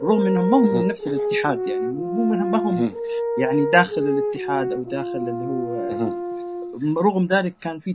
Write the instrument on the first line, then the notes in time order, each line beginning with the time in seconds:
horn
0.00 A#4
0.99 G#4
1.45 F#4
1.93 F4
2.91 A#4
3.88 G#4
4.35 F#4
4.86 F4